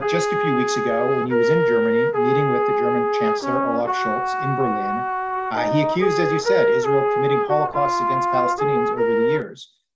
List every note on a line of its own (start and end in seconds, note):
0.00 1.29 G#4
1.29 2.13 A#4
2.13 3.41 G#4
3.41 3.84 C#4
3.86 5.55 F#4
5.55 5.98 D#4
6.00 6.43 G#4
6.44 6.84 A#4
6.84 7.48 G#4
7.48 7.70 F#4
7.74 8.58 F4
8.58 8.97 G#4
8.97 9.40 A#4